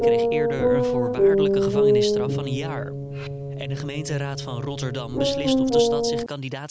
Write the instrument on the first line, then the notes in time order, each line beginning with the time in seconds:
tuba
0.00 A#3
0.59 B3
1.17 G3
1.71 G#3
2.26 C#3
5.16 C#4
5.43 C4
5.70 A#3